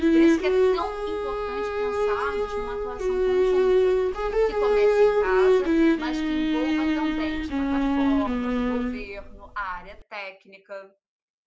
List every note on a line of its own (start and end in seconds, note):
0.00 0.38 E4
0.39 0.77 F#4
0.79 2.99 G#4
2.99 4.12 F#4
4.14 4.33 G#4
4.33 4.51 A4
4.51 5.25 G#4
5.25 5.62 F#4
5.65 5.98 E4
5.98 7.48 D#4
7.49 8.24 C#4
8.26 9.01 B3